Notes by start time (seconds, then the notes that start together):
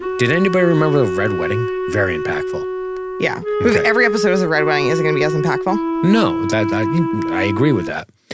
0.00 F#4
3.41 G#4
4.53 F#4
5.65 E4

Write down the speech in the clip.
Did anybody remember the Red Wedding? Very impactful. Yeah. Okay. every episode is a red wedding, is it going to be as impactful? No, that I, I agree with that.